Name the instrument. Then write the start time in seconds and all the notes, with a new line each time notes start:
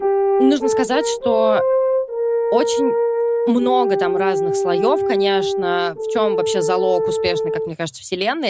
horn
0.00 G4
0.60 A4
0.91 A#4
1.21 C5
2.08 A#4
3.57 G4
5.96 A4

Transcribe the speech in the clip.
нужно сказать, что очень много там разных слоев, конечно. В чем вообще залог успешной, как мне кажется, вселенной?